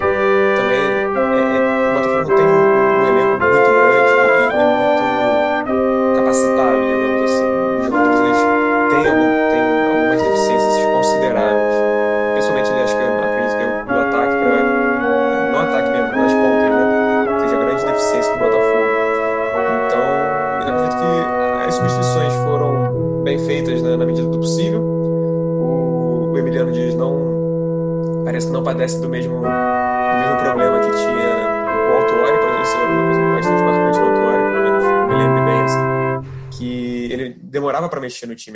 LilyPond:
<<
  \new Staff \with { instrumentName = "trumpet" } { \time 4/4 \tempo 4 = 53 d''4 e''4 c''4 f''4 | g''4 dis''2 f''4 | g''4 ais''4 gis''2~ | gis''16 f''4 fis''4 gis''8 fis''8 e''8.~ |
e''2~ e''16 dis''4. e''16~ | e''1~ | e''2 dis''4 e''4 | c''2 b'4 c''4 | }
  \new Staff \with { instrumentName = "horn" } { \time 4/4 b'4 c''4 g'4 c''4 | d''4 c''2 ais'4~ | ais'2 c''2~ | c''16 gis'4 cis''4 gis'4.~ gis'16~ |
gis'16 cis''2 b'4.~ b'16~ | b'1~ | b'1~ | b'8 a'8 g'8 a'4 g'4. | }
  \new Staff \with { instrumentName = "trombone" } { \time 4/4 g'2 e'4 f'8. e'16 | d'4 g'2 f'4 | dis'1~ | dis'16 cis'2 dis'4 cis'8 dis'16~ |
dis'16 e'4 fis'2~ fis'8.~ | fis'16 gis'2.~ gis'8.~ | gis'2 fis'4 e'4~ | e'4. d'4 e'16 f'16 e'4 | }
  \new Staff \with { instrumentName = "tuba" } { \time 4/4 g4 c'4 g4 a4 | b4 c'2 d'4 | dis'4 g4 gis2~ | gis16 cis'8 b8 ais4 c'4 cis'8.~ |
cis'16 a4 ais4 b4 b,8.~ | b,16 e2.~ e8.~ | e2 b4 gis4 | a4 e8 f8 g4 c4 | }
>>